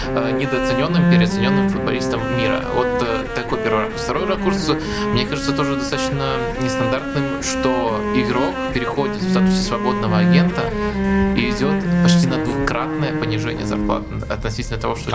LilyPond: \new Staff \with { instrumentName = "cello" } { \time 4/4 \tempo 4 = 137 c4 c'4 f4 g4 | c4 c'4 b4 c'8 ais8 | a4 ais8 gis8 g8 dis8 gis4 | cis'4. c'8 ais4 c'4 |
cis'4 c'4 gis4 cis'8 c'8 | ais8 gis8 fis4 gis4 f4 | ais8 gis8 g4 gis8 g8 f4 | dis8 cis8 dis2 gis,4 | }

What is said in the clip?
недооцененным, переоцененным футболистом мира. Вот э, такой первый ракурс. Второй ракурс, мне кажется, тоже достаточно нестандартным, что игрок переходит в статусе свободного агента и идет почти на двукратное понижение зарплат относительно того, что...